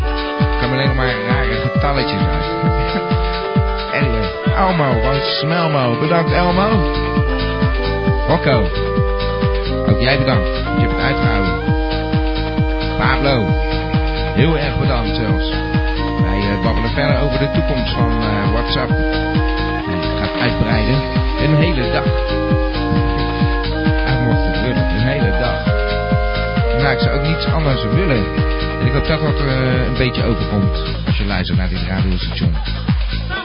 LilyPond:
<<
  \new Staff \with { instrumentName = "trumpet" } { \time 4/4 \tempo 4 = 62 d''4. e''8 f''2 | e''2 d''2~ | d''2 dis''4 f''4 | g''1 |
gis''8 ais''4 gis''2 g''8 | gis''8 ais''2 gis''4.~ | gis''8 g''4 gis''8 g''8 f''4.~ | f''8 dis''2.~ dis''8 | }
  \new Staff \with { instrumentName = "horn" } { \time 4/4 a'4 b'8 cis''8 d''2~ | d''4 cis''4 a'2 | g'8 a'8 b'4 c''4 ais'4~ | ais'1~ |
ais'4. dis''4 ais'4.~ | ais'8 dis''4. d''8 c''4 ais'8~ | ais'4. dis''2 d''8~ | d''8 ais'2.~ ais'8 | }
  \new Staff \with { instrumentName = "trombone" } { \time 4/4 fis'4 g'4 a'2~ | a'8 e'8 a'8 g'8 f'4. e'8 | d'4 g'2 f'4 | dis'1~ |
dis'8 f'4 dis'4 f'4 dis'8 | f'8 g'2 gis'8 g'8 f'8~ | f'8 dis'2 c''4 ais'8 | gis'8 g'2.~ g'8 | }
  \new Staff \with { instrumentName = "tuba" } { \time 4/4 d'4 g4 d8 e8 f8 g8 | a2 d4 d'8 c'8 | b8 a8 g4 c'4 d'4 | dis'2 dis4. dis'8~ |
dis'8 d'4 c'4 d'4 dis'8~ | dis'4 d'8 c'8 dis'8 f'8 dis'8 d'8~ | d'8 dis'8 d'8 c'8 ais8 gis4 ais8~ | ais4 dis2. | }
>>